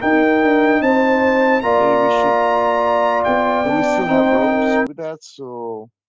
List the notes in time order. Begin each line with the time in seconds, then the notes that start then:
0.00 D#4 A#4 G5
0.42 D4
0.81 C4 C5 A5
1.60 A#3 F4 D5 A#5
3.24 B3 G5
3.67 D4
4.06 C4 D#4 C5
4.48 A#4